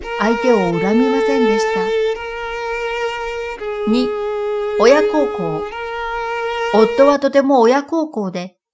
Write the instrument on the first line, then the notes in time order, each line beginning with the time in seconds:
violin
0.02 A#4
0.72 A4
2.15 A#4
3.58 G#4
5.71 A#4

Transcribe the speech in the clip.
相手を恨みませんでした。2、親孝行。夫はとても親孝行で、